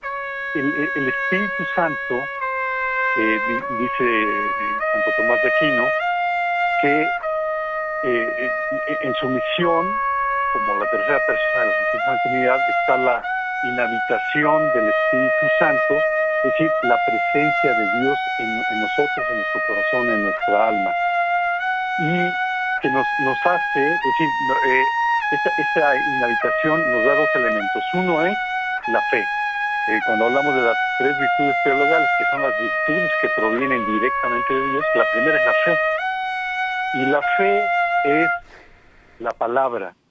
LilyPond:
\new Staff \with { instrumentName = "trumpet" } { \time 4/4 \tempo 4 = 50 cis''2 c''4 cis''4 | dis''4 f''4 dis''2 | cis''4 dis''4 f''4 fis''4 | dis''2 f''4 fis''4 |
dis''4 f''4 fis''4 gis''4 | ais''4 gis''4 dis''4 fis''4 | gis''4 fis''4 f''4 dis''4 | cis''4 dis''4 fis''4 f''4 | }